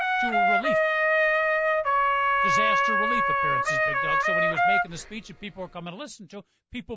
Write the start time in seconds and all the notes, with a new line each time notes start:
0.00 F#5
0.32 F5
0.63 D#5
1.84 C#5
3.65 D#5
3.93 C#5
4.23 D#5
4.56 F5